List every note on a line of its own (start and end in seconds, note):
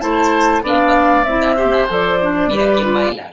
0.00 0.62 A3
0.00 0.63 E4
0.00 0.63 C5
0.00 0.62 A5
0.62 1.24 B3
0.62 1.25 D4
0.62 1.56 D5
0.62 1.24 F5
1.24 1.86 C4
1.24 1.56 E4
1.24 1.86 E5
1.56 1.88 G4
1.56 2.49 C5
1.89 2.48 F3
1.89 2.20 A4
1.89 3.13 D5
2.21 2.52 D4
2.48 3.10 G3
2.48 2.82 G4
2.48 3.12 B4
2.82 3.13 F4